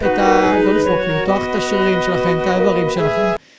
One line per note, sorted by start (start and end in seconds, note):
0.01 0.22 B3
0.01 0.86 D#4
0.01 0.41 F#4
0.01 0.84 B4
0.23 0.44 A#3
0.41 0.87 G#3
0.41 0.62 G#4
0.62 1.04 B4
0.84 1.26 F#3
0.84 2.96 F#4
0.84 1.26 C#5
1.08 1.27 A#4
1.26 2.53 B3
1.26 3.37 B4
1.26 2.95 D#5
2.56 2.97 A#3
2.96 3.37 G#3
2.96 3.37 G#4
2.96 3.37 E5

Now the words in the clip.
את ה לא לפרוק, למתוח את השרירים שלכם, את האיברים שלכם.